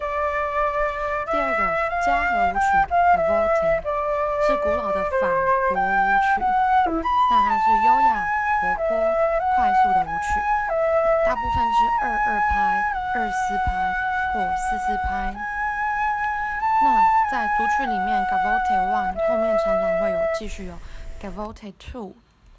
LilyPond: \new Staff \with { instrumentName = "flute" } { \time 4/4 \tempo 4 = 94 d''2 e''4 f''4 | g''8 f''8 e''4 d''2 | c''4 g''4 fis''8. e'16 b''8. a''16~ | a''8. gis''4 e''4 fis''4 gis''16~ |
gis''8. e''4 ais''4 gis''4~ gis''16~ | gis''16 fis''2.~ fis''8. | gis''2 a''4 gis''4 | fis''2 e''2 | }